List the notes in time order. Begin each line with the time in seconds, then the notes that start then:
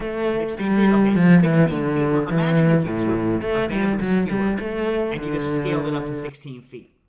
0.00 A3
0.58 G3
1.15 F3
1.43 E3
1.70 D3
2.30 E3
2.85 A2
3.41 A3
3.70 G3
3.99 F#3
4.29 G3
4.59 A3
5.16 D3